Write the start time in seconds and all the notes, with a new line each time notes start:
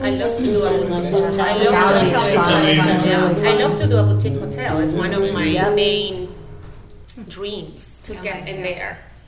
0.00 C4
0.21 A#3
0.46 G#3
0.67 G3
0.88 F3
1.10 G3
1.53 G#3
1.99 C#3
2.46 D#3
3.35 G#3
3.80 G#2
4.24 C#3
4.69 D#3
4.91 F3
5.14 G3
5.35 D#3
5.60 G#3